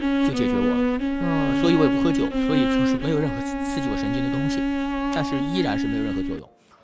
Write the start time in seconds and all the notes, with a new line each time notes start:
0.00 C#4
0.32 B3
0.99 C#4
2.31 C4
3.00 C#4